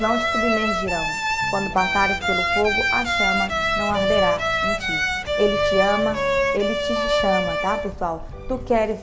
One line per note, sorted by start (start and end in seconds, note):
0.00 0.87 E5
0.87 1.74 A5
1.77 2.20 G5
2.21 2.64 F5
2.64 3.04 G5
3.04 3.48 F5
3.49 3.92 E5
3.94 4.38 D5
4.38 4.80 E5
4.80 5.23 F#5
5.26 6.14 D5
6.14 6.57 C#5
6.60 7.91 D5